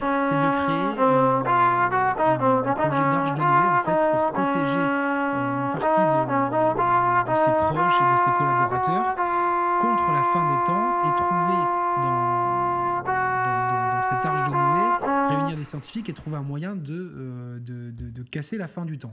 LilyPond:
\new Staff \with { instrumentName = "trombone" } { \time 4/4 \tempo 4 = 124 cis'2 c'4 f'4 | fis'8 dis'8 c'8 cis'16 dis'16 cis'4 f'4 | dis'4 cis'2. | dis'4 cis'8 dis'8 f'4 dis'4 |
f'2 fis'4 f'4~ | f'1~ | f'2. fis'4~ | fis'2 f'4 cis'4 | }